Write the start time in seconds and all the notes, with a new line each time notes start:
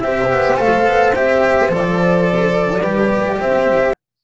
0.00 C4 G4 C5 E5
0.29 B3
0.56 A3 A4 F5
0.86 B3
1.14 C4 G4 E5
1.68 F3 A4 D5
2.80 G3 G4 B4
3.39 C4 C5 E5